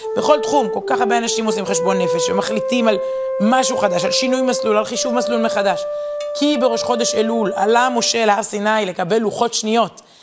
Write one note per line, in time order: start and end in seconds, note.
0.00 0.81 A4
0.81 1.22 G4
1.23 1.64 A4
1.64 2.45 B4
2.45 4.92 C5
4.92 8.20 D5